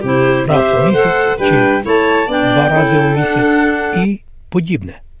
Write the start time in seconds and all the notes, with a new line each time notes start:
0.00 C3 E4 G4 C5
0.47 C4 G4 C5 E5
0.72 B3
0.92 A3 A4 F#5
1.37 G3 D4 B4 G5
1.82 A3 E4 C#5 A5
2.27 B3 D4 D5 G5
2.71 C#4 E4 A4
3.15 D4 F#5